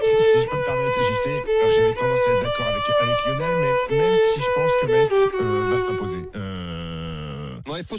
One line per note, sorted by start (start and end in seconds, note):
0.00 0.47 A4
0.47 1.44 B4
1.46 1.95 A4
1.95 2.44 B4
2.44 3.39 D5
3.39 3.88 B4
3.89 4.38 A4
4.39 4.86 B4
4.86 5.10 A4
5.10 5.32 G4
5.32 6.30 F#4